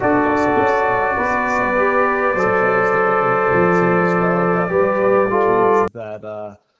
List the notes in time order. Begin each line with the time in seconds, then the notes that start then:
0.00 D4 F#4 A4 D5
0.57 C#4
1.16 B3 B4
1.76 G4
2.34 F#3 A4 C5
3.52 F3
4.68 G3 G4 B4
5.30 F4 A4